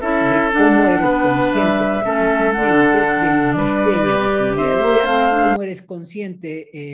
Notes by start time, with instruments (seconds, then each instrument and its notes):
0.00 bassoon C#4, clarinet E4, oboe A4, flute E5
0.51 clarinet D4, bassoon D4, flute F#5
1.00 bassoon B3, oboe B4
1.53 bassoon G3, flute E5
2.04 bassoon A3, clarinet C#4, oboe A4
2.52 bassoon D3, clarinet D4, flute F#5
3.52 bassoon G3, oboe B4, flute D5
4.01 clarinet G4
4.56 bassoon C4, oboe C5, flute E5
4.82 bassoon A#3
5.05 bassoon A3, clarinet C4, flute F5
5.30 clarinet D4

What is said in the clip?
de cómo eres consciente precisamente del diseño de tu día a día, cómo eres consciente